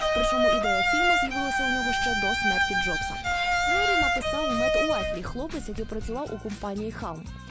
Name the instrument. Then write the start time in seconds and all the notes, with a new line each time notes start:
violin
0.00 D#5
0.63 F5
1.30 G5
3.23 F5
4.21 D#5